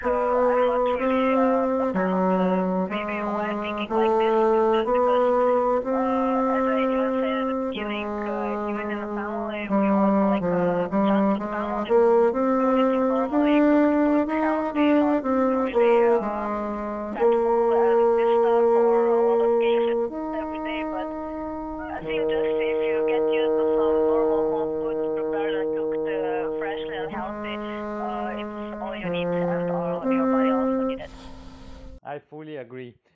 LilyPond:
\new Staff \with { instrumentName = "bassoon" } { \time 4/4 \tempo 4 = 62 b4 c'4 fis4 gis4 | a4 b4 c'2 | gis2 g8. f8 g8 gis16~ | gis16 ais8 c'4 d'4 dis'8 d'8 c'16~ |
c'16 ais8 gis4 ais2~ ais16~ | ais8. dis'2 dis4~ dis16~ | dis1 | gis2 f4 c'4 | }